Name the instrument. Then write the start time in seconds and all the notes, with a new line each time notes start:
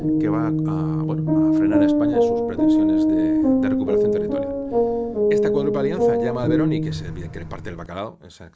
tuba
0.00 D#3
1.27 D#4
1.71 D4
2.12 A#3
2.58 D#4
3.43 C4
3.86 G#3
4.29 C#4
4.72 A#3
5.14 G#3
5.97 A#3
6.43 D#3